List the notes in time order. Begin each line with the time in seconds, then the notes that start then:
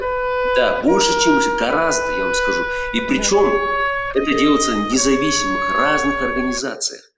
0.00 B4
0.86 A#4
1.68 B4
3.32 C#5
4.14 D#5
4.96 C#5